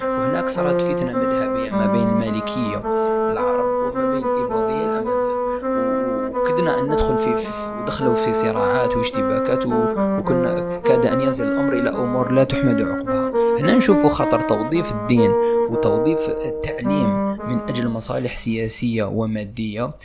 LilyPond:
\new Staff \with { instrumentName = "bassoon" } { \time 4/4 \tempo 4 = 107 c'4 f4 c'4 g4 | gis4 a4 b4 c'8 b8 | a4 b4 c'4~ c'16 b8.~ | b16 a4 gis4 a4 b8.~ |
b16 c'4 a8 g8 f4 ais8 c'16~ | c'16 cis'4 gis4 cis'4 c'8 ais16~ | ais16 c'8 d'8 dis'4 gis8. ais4 | dis2 g4 gis4 | }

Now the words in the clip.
وهناك صارت فتنة مذهبية ما بين المالكية العرب وما بين الإباضية الأمازيغ. وكدنا أن ندخل في, في ودخلوا في صراعات واشتباكات وكنا كاد أن يصل الأمر إلى أمور لا تحمد عقبها. هنا نشوف خطر توظيف الدين وتوظيف التعليم من أجل مصالح سياسية ومادية